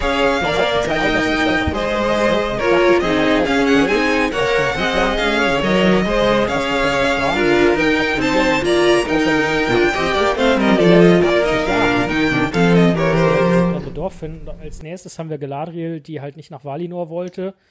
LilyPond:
<<
  \new Staff \with { instrumentName = "violin" } { \time 4/4 \tempo 4 = 139 f''2 g''2 | dis''2 cis''4 dis''4 | f''8 fis''8 gis''4 fis''2 | f''4 dis''2 f''4~ |
f''2 g''4 a''4 | ais''4 g''2. | f''8 dis''8 d''8 dis''8 d''8 dis''8 f''4 | g''4 f''8 dis''8 cis''8 c''4. | }
  \new Staff \with { instrumentName = "violin" } { \time 4/4 cis''4 d''4 dis''2 | c''2 ais'4 gis'4~ | gis'2 cis''4 dis''4~ | dis''8 cis''4. c''4 cis''4~ |
cis''4 ais'2 c''4 | d''4 ais'2 dis''8 d''8 | c''8 ais'8 a'4 ais'2~ | ais'4 a'4 ais'2 | }
  \new Staff \with { instrumentName = "viola" } { \time 4/4 gis'4 ais'2. | gis'2 f'4 dis'4 | cis'4 dis'4 ais'4 gis'4~ | gis'4 ais'4 gis'2~ |
gis'4 f'4 dis'2 | f'4 dis'4. f'8 g'4 | c'4 f'4. dis'8 d'4 | dis'8 d'8 c'4 g'2 | }
  \new Staff \with { instrumentName = "cello" } { \time 4/4 cis'4 ais4 dis'2 | gis2 ais4 c'4 | cis'4 c'4 ais4 c'4 | cis'4 fis4 gis4 cis'4~ |
cis'4 d'4 dis'4 c'4 | ais4 dis'4. d'8 c'8 ais8 | a8 g8 f4 ais4 ais,4 | dis4 f4 e4 f4 | }
>>